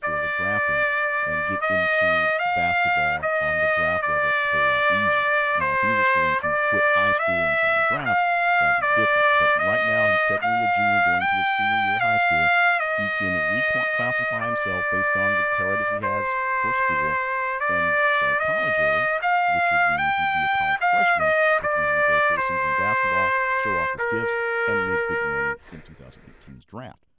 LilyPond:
\new Staff \with { instrumentName = "trumpet" } { \time 4/4 \tempo 4 = 75 d''2 dis''4 f''4 | dis''4 d''2 c''4 | d''4 e''4 f''4 d''4 | dis''4 f''4 g''4 f''4 |
dis''2 d''2 | c''2 d''4 dis''4 | f''4 g''4 f''8 dis''8 d''4 | c''2 ais'2 | }